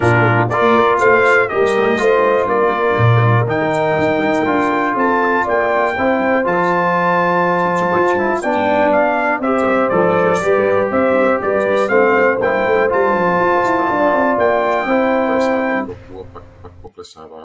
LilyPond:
<<
  \new Staff \with { instrumentName = "trumpet" } { \time 4/4 \tempo 4 = 121 ais'4 d''4 f''4 dis''4~ | dis''4 d''2 g''4~ | g''2 a''4 g''4~ | g''4 a''2.~ |
a''4 g''4 f''4 e''4 | d''2 e''4 d''4 | f''4 g''4 a''2~ | a''4 g''2. | }
  \new Staff \with { instrumentName = "horn" } { \time 4/4 f'4 ais'4 c''4 ais'4 | c''4 ais'2.~ | ais'2 a'4 d''4 | c''1~ |
c''4 d''2 c''4~ | c''4 b'4 c''4 b'4 | c''1 | d''2 c''2 | }
  \new Staff \with { instrumentName = "trombone" } { \time 4/4 d'4 f'2 g'4 | f'2. dis'4~ | dis'4 f'2. | e'4 f'2.~ |
f'8 e'8 d'2 g'4 | a'4 g'2. | c'4 e'4 f'2~ | f'2 e'2 | }
  \new Staff \with { instrumentName = "tuba" } { \time 4/4 ais,4 ais4 a4 g4 | a4 ais4 ais,4 dis4 | dis'4 d'4 c'4 ais4 | c'4 f2. |
f'4 b2 c'4 | f4 g4 c'4 g4 | a4 ais8 a8 g8 f8 f'8 e'8 | d'8 c'8 ais4 c'2 | }
>>